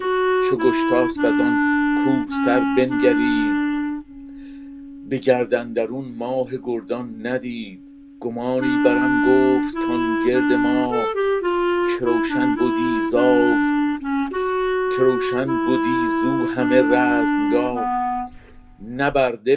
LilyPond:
\new Staff \with { instrumentName = "clarinet" } { \time 4/4 \tempo 4 = 105 fis'4 e'4 d'2 | cis'4 d'2 cis'4~ | cis'1~ | cis'2. d'4~ |
d'4 e'4 d'4 a'8 g'8 | f'4 e'8 d'8 e'4 d'4~ | d'8 cis'8 fis'2 e'4~ | e'4 d'2 b4 | }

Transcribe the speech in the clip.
چو گشتاسپ از آن کوه سر بنگرید به گرد اندرون ماه گردان ندید. گمانی برم گفت کان گرد ماه که روشن بدی زاو که بدی زو همه رزمگاه. نبرده